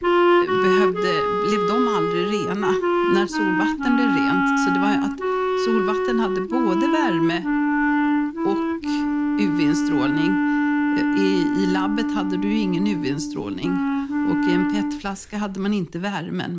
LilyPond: \new Staff \with { instrumentName = "clarinet" } { \time 4/4 \tempo 4 = 128 f'4 fis'4 gis'2~ | gis'4. fis'8 f'4 dis'4 | cis'2. fis'4~ | fis'4.~ fis'16 e'2 d'16~ |
d'4.~ d'16 e'4 d'4~ d'16~ | d'1~ | d'1~ | d'4 cis'4 d'2 | }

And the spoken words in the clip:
eh, behövde, blev de aldrig rena när solvatten blev rent. Så det var att solvatten hade både värme och UV-instrålning. Eh, I, I labbet hade du ingen UV-instrålning och i en petflaska hade man inte värmen